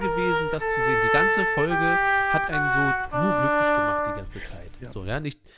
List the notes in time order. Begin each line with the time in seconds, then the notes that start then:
0.00 A#4
0.60 A4
1.68 G4
2.50 F#4
3.11 D4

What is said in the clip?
gewesen, das zu sehen. Die ganze Folge hat einen so nur glücklich gemacht die ganze Zeit. Ja. So, ja, nicht,